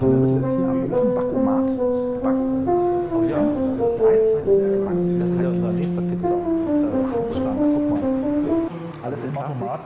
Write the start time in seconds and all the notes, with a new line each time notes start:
0.00 C3
0.41 C4
0.91 B3
1.33 C4
1.77 B3
2.21 C4
2.66 F4
3.10 E4
3.33 D4
3.55 C4
3.78 A#3
3.98 A3
4.45 G3
4.88 F3
6.23 F4
6.43 E4
6.65 D4
6.92 C4
7.11 A#3
7.34 C4
7.56 D4
8.01 C4
8.22 D4
8.47 E4